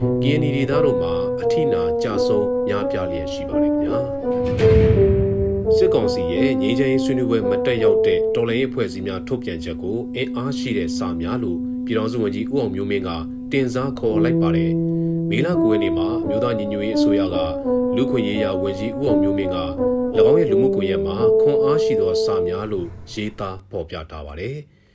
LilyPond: \new Staff \with { instrumentName = "tuba" } { \time 4/4 \tempo 4 = 85 b,4 b4 ais4 b4 | cis'4 d'8 cis'8 b8 a8 g4 | a8 b8 c'4. b8 a4 | b1~ |
b1 | e2 e'4 cis'4 | d'8 cis'8 b4 cis'4 d'8 cis'8 | b8 a8 g4 a2 | }